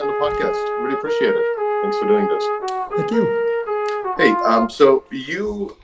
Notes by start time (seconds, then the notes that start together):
0.00 G#4
1.05 A#4
1.57 G#4
2.61 F#4
2.90 G#4
3.12 A#4
3.66 G#4
4.03 F#4
4.18 F4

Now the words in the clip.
on the podcast. Really appreciate it. Thanks for doing this. Thank you. Hey, um, so you